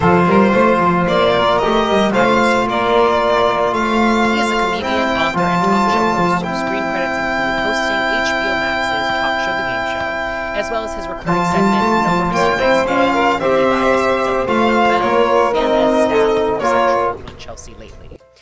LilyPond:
<<
  \new Staff \with { instrumentName = "violin" } { \time 4/4 \tempo 4 = 112 c''2 d''4 dis''4 | f''4 d''2 f''4~ | f''4 g''4 a''2 | g''1~ |
g''1~ | g''4 a''2 g''4 | f''4 e''2 f''4 | cis''4 dis''2 cis''4 | }
  \new Staff \with { instrumentName = "saxophone" } { \time 4/4 a'8 ais'8 c''4. ais'4. | c''4 ais'2 c''4~ | c''1~ | c''1~ |
c''1~ | c''2. cis''8 c''8~ | c''8 ais'8 c''2. | ais'2 a'4 ais'4 | }
  \new Staff \with { instrumentName = "trombone" } { \time 4/4 f'2. g'4 | f'1~ | f'4 e'4 f'2 | e'1~ |
e'1~ | e'4 f'2~ f'8 e'8 | f'4 g'2 f'4~ | f'4 dis'2 f'4 | }
  \new Staff \with { instrumentName = "double bass" } { \time 4/4 f8 g8 a8 f8 ais4 a8 g8 | a4 ais2 a4~ | a4 c'4 f8 g8 a8 f8 | c'1~ |
c'1~ | c'4 f8 g8 a8 f8 ais8 c'8 | cis'4 c'2 a4 | ais4 c'2 ais4 | }
>>